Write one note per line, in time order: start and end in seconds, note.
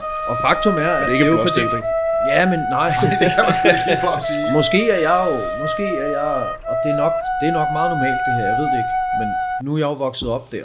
0.00 1.80 D#5
1.81 2.41 E5
2.42 4.21 F#5
4.21 4.77 E5
4.77 6.57 D#5
6.63 7.21 E5
7.21 9.61 F#5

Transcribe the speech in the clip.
Og faktum er, at det ikke er jo blåstempling? Ja, men nej. Det kan man ikke lige at sige. Måske er jeg jo, måske er jeg, og det er, nok, det er nok meget normalt det her, jeg ved det ikke, men nu er jeg jo vokset op der,